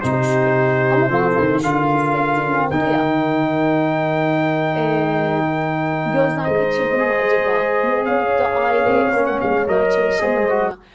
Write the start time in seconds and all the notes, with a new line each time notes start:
0.00 C3 D#4 G4 C5
1.08 F3 C4 A4
1.38 D#3
1.62 D3 F4 A#4 F5
2.70 D#3 D#4 G5
6.43 G#3 C5 D#5
6.98 G#4
8.05 C#4 C#5 F5
8.86 C4
9.13 A#3 C#4
9.26 F#5
9.40 G#3 F5
9.66 F#3 A#4 D#5
10.20 G#3 G#4 C5
10.49 F#4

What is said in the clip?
çok şükür. Ama bazen de şunu hissettiğim oldu ya. E, gözden kaçırdım mı acaba? Yoğunlukta aileye istediğim kadar çalışamadım mı?